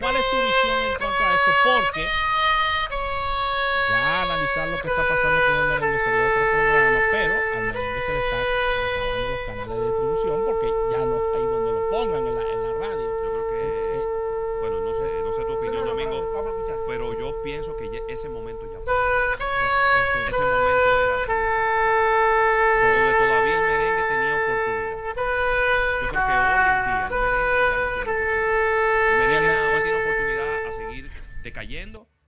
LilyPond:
\new Staff \with { instrumentName = "oboe" } { \time 4/4 \tempo 4 = 62 c''4 cis''4 dis''4 cis''4~ | cis''4 b'4 a'2 | b'2 a'2~ | a'1~ |
a'2.~ a'8 b'8 | cis''4 b'4 a'2~ | a'2 b'4 fis'4 | b'4 a'2. | }